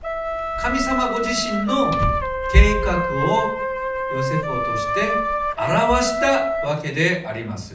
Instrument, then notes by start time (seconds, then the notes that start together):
flute
0.03 E5
1.66 D5
2.21 C5
4.42 D5
5.56 E5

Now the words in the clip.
神様ご自身の計画をヨセフを通して表したわけであります。